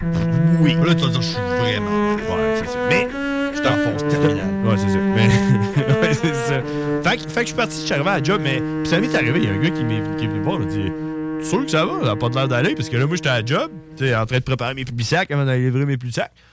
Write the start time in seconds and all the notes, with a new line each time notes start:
0.01 E3
1.32 B3
1.74 G#3
2.20 A3
2.65 B3
3.11 C#4
3.53 D4
3.92 D3
4.41 G3
5.75 A3
6.16 A#3
6.62 D3
7.06 D#3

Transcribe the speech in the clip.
Oui. Là, tu vas dire, je suis vraiment malade. Ouais, c'est ça. Mais. Je suis en force terminale. Ouais, c'est ça. Mais. ouais, c'est ça. Fait que, fait que je suis parti, je suis arrivé à la job, mais. Puis ça m'est arrivé, il y a un gars qui, venu- qui est venu me voir, il m'a dit sûr que ça va Ça n'a pas de l'air d'aller Parce que là, moi, j'étais à la job, en train de préparer mes publics sacs avant d'aller livrer mes publics sacs.